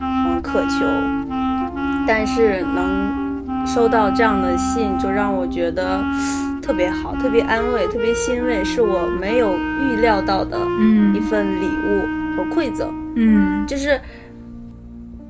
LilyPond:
\new Staff \with { instrumentName = "clarinet" } { \time 4/4 \tempo 4 = 140 c'4 cis'2 c'4 | cis'4 c'4 cis'2 | c'1~ | c'4. cis'2 dis'8~ |
dis'8 cis'4 gis'4 ais'4 dis'8~ | dis'8 f'4 dis'2~ dis'8~ | dis'8 f'4 dis'2~ dis'8~ | dis'2. d'4 | }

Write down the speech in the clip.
嗯渴求，但是能收到这样的信，就让我觉得特别好，特别安慰，特别欣慰，是我没有预料到的嗯一嗯份礼物和馈赠。嗯，就是